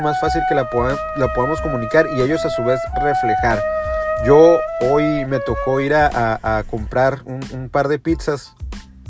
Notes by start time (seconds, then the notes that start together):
0.00 F#5
0.60 D#5
2.28 E5
2.90 F#5
3.48 D#5
4.66 E5
5.30 C#5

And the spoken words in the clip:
más fácil que la, la podamos comunicar y ellos a su vez reflejar. Yo hoy me tocó ir a, comprar un, par de pizzas